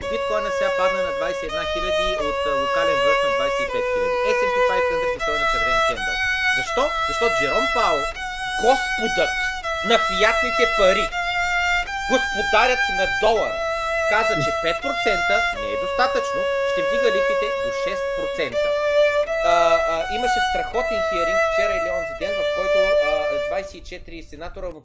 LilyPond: \new Staff \with { instrumentName = "violin" } { \time 4/4 \tempo 4 = 81 cis''2 dis''4 cis''4~ | cis''4 b'2 e''4 | fis''4 e''2 fis''4~ | fis''4 e''2 f''4 |
g''2 e''2 | f''4 cis''2.~ | cis''4 d''4 e''4 fis''4 | e''2 d''2 | }